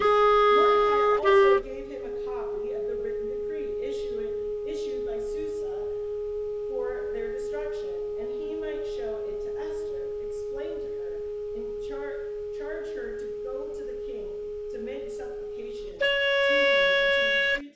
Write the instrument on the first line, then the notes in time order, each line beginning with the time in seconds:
clarinet
0.00 G#4
1.23 G4
1.60 G#4
16.00 C#5